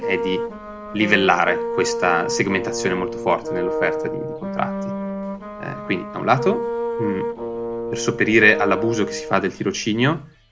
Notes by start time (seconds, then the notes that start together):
0.00 A#3
0.48 G#3
0.97 F3
1.44 A#3
2.44 A#2
3.42 D#3
4.40 G3
5.39 G#3
6.35 A#3
7.36 A#2
8.37 D#3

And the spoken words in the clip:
è di livellare questa segmentazione molto forte nell'offerta di, di contratti. Eh, quindi, da un lato, mh, mm, per sopperire all'abuso che si fa del tirocinio,